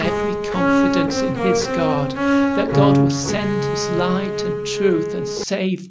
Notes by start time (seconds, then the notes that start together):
0.01 G#3
0.54 C#4
1.09 C4
1.35 A#3
1.63 C4
2.15 C#4
2.71 C#3
3.28 G#3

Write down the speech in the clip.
every confidence in his God that God will send his light and truth and save